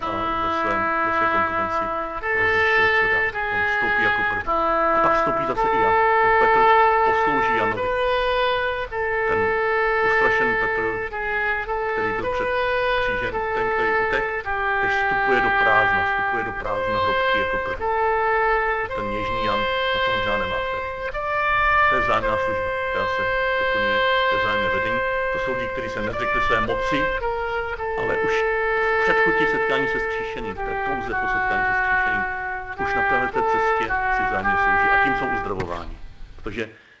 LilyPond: \new Staff \with { instrumentName = "oboe" } { \time 4/4 \tempo 4 = 54 e'2 a'4 gis'4 | e'4 a'2 b'4 | a'2 gis'8 a'8 b'4 | a'4 g'2 c''4 |
a'4 c''2 d''4 | c''2.~ c''8 d''8 | c''8 ais'8 a'2~ a'8 g'8 | fis'4. g'8 a'8 fis'8 g'4 | }